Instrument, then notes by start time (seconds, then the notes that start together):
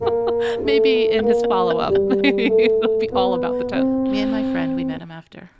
tuba
0.00 A#3
0.63 A3
1.22 A#3
1.88 G3
2.47 A3
3.12 B3
3.72 C4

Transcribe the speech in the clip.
Maybe in his follow up, it'll be all about the tent. Me and my friend, we met him after.